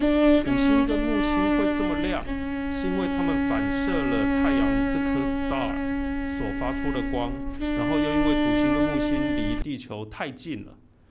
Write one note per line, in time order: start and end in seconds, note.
0.00 0.45 D4
0.45 0.88 C#4
0.88 2.22 D4
2.26 7.59 C#4
7.59 9.61 D4